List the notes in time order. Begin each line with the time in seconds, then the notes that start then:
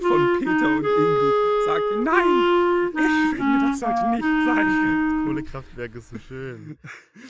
0.00 F4
0.42 D#4
0.80 G#4
2.11 F4
2.92 D#4
3.34 C#4
3.81 A#3
4.18 D#4